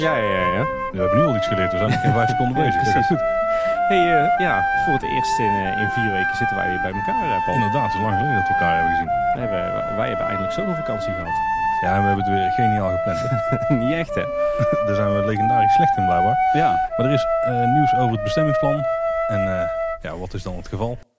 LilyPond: \new Staff \with { instrumentName = "flute" } { \time 4/4 \tempo 4 = 96 c''4. d''8 e''4 fis''4 | g''4 e''4 f''4 g''4 | a''4 g''2 a''4~ | a''4 g''4. f''8 e''4~ |
e''2 a''4 g''8 fis''8~ | fis''8 e''2 d''4.~ | d''8 g''4 fis''4. e''4 | fis''4 dis''4 e''2 | }